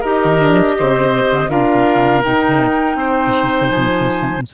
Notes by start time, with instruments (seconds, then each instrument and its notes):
0.00 bassoon D#4, clarinet G4, oboe A#4, flute D#5
0.40 bassoon D4
0.78 bassoon C4, oboe C5
1.48 bassoon D4, clarinet F4, oboe A#4, flute F5
2.23 clarinet D#4, bassoon D#4, flute G5
2.95 bassoon C4, oboe C5
3.68 bassoon F3, flute G#5